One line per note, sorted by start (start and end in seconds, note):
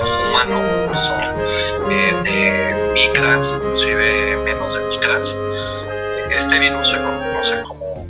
0.00 0.21 A#3
0.00 0.44 F4
0.00 1.34 A#4
0.00 0.47 D5
0.22 0.43 G#3
0.43 0.65 G3
0.43 0.89 A#3
0.43 0.89 D#5
0.65 0.88 F3
0.89 1.34 D#3
0.89 1.80 D#4
0.89 1.34 F#5
1.34 1.79 G#3
1.34 2.24 G#4
1.34 1.81 C5
1.82 2.05 G3
1.82 2.26 F4
1.82 2.26 C#5
2.05 2.23 F3
2.23 2.68 G3
2.23 3.16 D#4
2.23 2.72 A#4
2.23 2.47 D#5
2.47 2.69 C#5
2.69 3.13 G#3
2.69 5.85 G#4
2.69 3.14 C5
3.13 3.58 C#3
3.13 3.61 F4
3.13 3.59 C#5
3.60 6.32 G#3
3.60 5.86 C4
3.60 6.31 D#5
5.85 7.23 G#4
5.85 6.30 C5
6.30 6.77 C#4
6.30 7.65 C#5
6.30 7.18 F5
6.77 7.42 C4
7.18 7.65 A#4
7.18 7.64 G5
7.42 7.64 A#3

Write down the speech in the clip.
ojo humano, son de micras, inclusive menos de micras. Este virus se conoce como